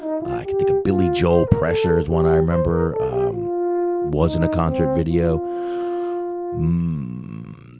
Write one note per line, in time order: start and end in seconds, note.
0.00 0.21 D#4
0.21 0.41 F4
0.44 0.84 G4
0.84 1.25 F4
1.27 1.47 C5
1.47 1.64 A#4
1.64 2.06 A4
2.08 2.48 G4
2.48 2.68 C5
2.70 2.91 A#4
2.92 3.11 A4
3.11 3.31 G4
3.31 4.14 F4
4.16 4.64 D#4
4.64 5.05 C4
5.08 6.74 F4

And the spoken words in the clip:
Uh, I can think of Billy Joel "Pressure" is one I remember. Um, was in a concert video. Mm,